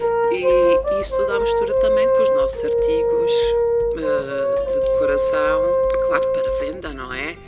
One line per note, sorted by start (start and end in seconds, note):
0.00 0.41 A#4
0.42 0.83 C5
0.83 1.04 D5
1.10 1.30 C5
1.30 1.68 A#4
1.68 2.53 C5
2.55 4.01 A#4
4.01 4.22 C5
4.28 4.65 C#5
4.65 6.78 C5